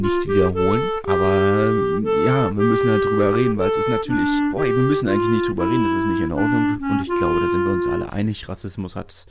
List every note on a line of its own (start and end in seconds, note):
0.00 0.25 F4
0.26 0.51 G4
0.52 1.02 A4
1.05 2.02 G4
2.02 2.52 A4
2.56 3.55 G4
3.55 4.05 A4
4.05 4.54 D4
4.54 5.04 G4
5.04 5.55 F4
5.55 6.30 E4
6.32 6.78 D4
6.78 7.03 C#4
7.07 8.07 F4